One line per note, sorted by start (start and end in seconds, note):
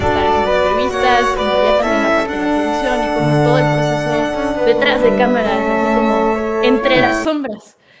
0.00 0.43 D4
0.00 1.80 F#4
0.00 0.45 A4
0.00 0.90 D5
0.44 0.89 B3
0.44 0.91 B4
0.90 1.36 A#3
0.90 1.35 C#5
0.90 1.35 F#5
1.35 1.83 B3
1.35 1.81 B4
1.35 1.82 D5
1.81 2.28 C#4
1.81 2.27 E4
1.81 4.54 A4
1.81 2.27 E5
2.27 5.43 D4
2.27 3.19 D4
2.27 5.01 F#5
3.19 4.10 D3
4.10 4.33 D4
4.34 4.55 C#4
4.55 4.76 B3
4.55 5.45 B4
4.76 4.99 A3
5.00 5.45 G3
5.00 6.82 E5
5.43 7.25 A3
5.43 6.34 C#4
5.43 6.35 A4
6.35 6.81 A4
6.35 7.25 C#5
6.81 7.25 E4
6.81 7.25 G5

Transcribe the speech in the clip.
estar haciendo entrevistas, sino ya también la parte de la producción y cómo es todo el proceso detrás de cámaras, así como entre las sombras.